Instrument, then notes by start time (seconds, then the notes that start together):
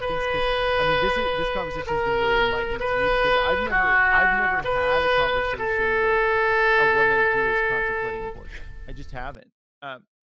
oboe
0.00 B4
1.86 A#4
2.79 B4
3.70 F#4
4.64 B4
5.58 A4